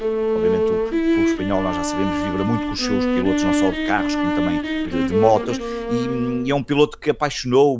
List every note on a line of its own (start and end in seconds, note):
0.00 0.92 A3
0.92 1.37 E4
1.37 2.78 D4
2.78 3.25 B3
3.25 3.72 D4
3.72 3.95 D#4
3.96 4.63 D4
4.63 4.87 D#4
4.91 5.11 C4
5.11 5.34 A3
5.35 5.46 A#3
5.49 5.58 C4
5.58 6.52 A#3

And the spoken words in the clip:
obviamente o, o povo espanhol, nós já sabemos, vibra muito com os seus pilotos, não só de carros, como também de, de motos, e, e, é um piloto que apaixonou